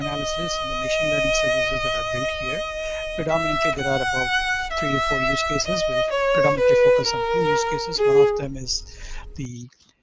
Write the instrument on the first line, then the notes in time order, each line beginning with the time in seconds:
violin
0.00 D#5
3.28 E5
3.78 F#5
4.70 E5
5.65 D#5
6.10 C#5
6.57 B4
7.03 A#4
7.96 G#4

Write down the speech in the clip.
analysis and the machine learning services that are built here. Predominantly, there are about three to four use cases. We'll predominantly focus on two use cases. One of them is the